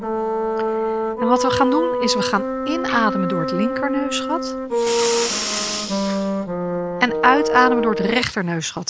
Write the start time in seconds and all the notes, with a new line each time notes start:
0.00 A3
1.16 B3
2.34 C4
4.69 A#3
5.29 G#3
5.88 G3
6.45 F3
7.06 D#3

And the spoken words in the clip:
En wat we gaan doen is we gaan inademen door het linkerneusgat. En uitademen door het rechterneusgat.